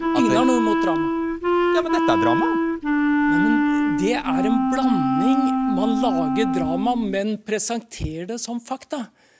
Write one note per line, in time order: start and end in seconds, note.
0.00 1.39 E4
1.40 1.85 F4
1.85 2.78 E4
2.82 4.21 D4
4.21 7.20 C4